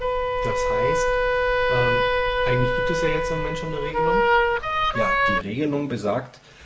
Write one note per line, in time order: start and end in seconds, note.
0.00 3.93 B4
3.93 4.59 A#4
4.62 4.93 D#5
4.93 5.41 C#5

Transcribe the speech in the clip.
Das heißt, ähm, eigentlich gibt es ja jetzt im Moment schon eine Regelung. Ja, die Regelung besagt,